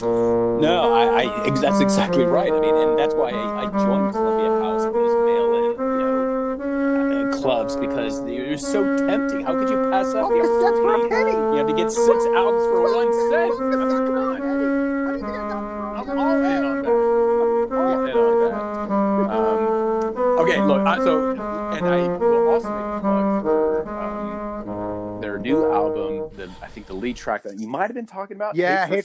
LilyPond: \new Staff \with { instrumentName = "bassoon" } { \time 4/4 \tempo 4 = 73 ais,4 ais8 gis8 g8 f8 dis4 | gis8 g8 a4 ais4 c'4 | cis'4 cis4. cis'4 c'8~ | c'8 ais4 a4 ais4.~ |
ais8 c'4 cis'4 gis4 cis'8~ | cis'8 ais4 c'8 ais8 gis8 g8 a8~ | a8 b8 g8 c'8 gis8 f8 ais8 gis8 | g8 dis8 gis4 gis,4 dis4 | }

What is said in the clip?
No, I, I that's exactly right. I mean, and that's why I, I joined Columbia House and those mail-in, you know, uh, clubs because it was so tempting. How could you pass up the cassettes for a opportunity, penny. you know, to get six albums for 12 one ca- cent? 12 I mean, come on, penny. How do you think I got Pearl I'm all 10? in on that. I'm all Yeah. in on that. Um, okay, look, I, so and I will also make a plug for um, their new album. The I think the lead track that you might have been talking about, Yeah, Hate